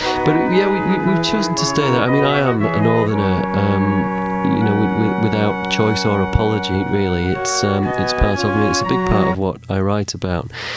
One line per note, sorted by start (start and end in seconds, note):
0.00 0.51 B3
0.00 1.02 D#4
0.00 0.49 F#4
0.00 1.54 B4
0.49 0.78 G#3
0.49 1.77 G#4
0.78 1.03 F#3
1.02 1.28 E3
1.02 2.05 E4
1.29 1.52 D#3
1.52 2.04 C#3
1.52 2.05 C#5
1.79 2.05 A#4
2.05 2.57 B2
2.05 2.57 F#4
2.05 2.30 B4
2.05 2.29 D#5
2.29 2.43 C#5
2.29 2.42 E5
2.43 2.56 D#5
2.43 2.58 F#5
2.57 3.08 E3
2.57 3.07 G#4
2.57 2.83 C#5
2.57 2.81 E5
2.81 3.09 B4
2.81 3.07 D#5
3.07 7.31 F#3
3.07 7.30 C#4
3.07 7.32 A#4
3.07 4.60 C#5
4.60 7.80 F#5
7.31 7.82 A#3
7.31 8.34 F#4
7.31 7.83 C#5
7.83 8.34 B3
7.83 8.33 D#5
7.83 8.84 G#5
8.33 8.84 C#4
8.33 8.85 F4
8.33 9.35 C#5
8.84 9.35 F#3
8.84 9.35 F#4
8.84 9.35 A#5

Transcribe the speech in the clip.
But yeah, we, we we've chosen to stay there. I mean. I am a northerner. You know, with, with, without choice or apology, really, it's um, it's part of me. it's a big part of what I write about,